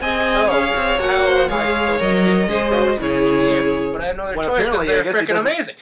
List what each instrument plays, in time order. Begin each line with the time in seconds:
0.00 cello C4, viola G#4, violin D#5 G#5
0.46 cello C#4, violin C#5 F5
0.75 cello C4
0.98 cello A#3, viola F#4, violin F#5
1.24 violin C5
1.47 cello G#3, viola G#4, violin C#5 F5
1.99 cello F#3, viola A#4, violin D#5
2.47 cello G#3, viola G#4, violin C5
2.71 viola F#4
2.99 cello C#3, viola E4, violin G#4 C#5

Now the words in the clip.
So how am I supposed to give Dave Roberts Manager of the Year? But I have no other Well, choice because I they're guess he freaking doesn't- amazing.